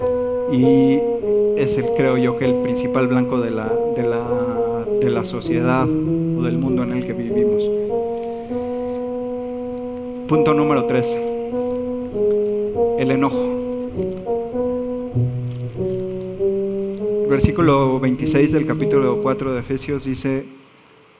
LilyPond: \new Staff \with { instrumentName = "tuba" } { \time 4/4 \tempo 4 = 99 b4 ais4 gis4 ais4 | b2 ais4 b8 ais8 | gis8 fis8 e8 dis8 e4 fis4 | gis4 ais4 b2~ |
b4 ais2 b4 | gis4 ais4 b4 fis8 ais8 | b4 b,4 fis4 g4 | gis4 cis4 dis4 gis4 | }